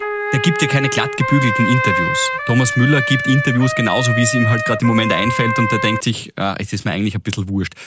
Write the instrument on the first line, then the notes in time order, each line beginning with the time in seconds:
trumpet
0.00 G#4
1.19 C5
2.38 D5
3.59 D#5
4.83 C5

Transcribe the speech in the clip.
der gibt ja keine glatt gebügelten Interviews. Thomas Müller gibt Interviews genauso, wie es ihm halt gerade im Moment einfällt und der denkt sich, ah, es ist mir eigentlich ein bisschen wurscht.